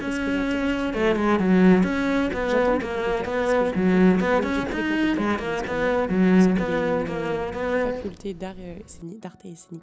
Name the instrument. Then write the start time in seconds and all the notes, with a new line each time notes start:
cello
0.00 C#4
0.93 A3
1.15 G#3
1.39 F#3
1.83 C#4
2.33 B3
2.81 A#3
3.24 B3
3.75 F#3
4.20 B3
4.43 C#4
4.72 D#4
5.16 G#3
5.38 A#3
5.66 B3
6.09 F#3
6.58 B3
7.07 A#3
7.53 B3